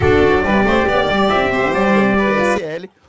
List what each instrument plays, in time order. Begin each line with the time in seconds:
0.00 double bass D4, horn F#4, violin A4, trumpet D5
0.42 double bass G3, horn G4, violin B4
0.64 double bass A3, violin C5
0.86 double bass B3, violin D5
1.08 double bass G3
1.29 double bass C4, trumpet E5
1.51 violin C5
1.73 double bass G3, trumpet D5
2.18 violin B4
2.37 horn F4